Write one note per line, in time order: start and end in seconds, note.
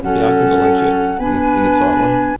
0.00 1.18 F#3
0.00 1.18 C#4
0.00 1.19 A4
0.00 1.19 F#5
1.18 2.36 B3
1.18 2.36 D4
1.18 2.36 B4
1.18 2.36 G#5